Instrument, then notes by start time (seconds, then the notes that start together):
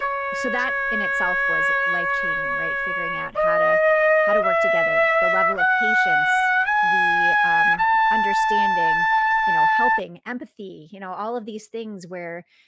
trumpet
0.00 C#5
3.35 D#5
4.43 E5
5.57 F#5
6.65 G#5
7.78 A5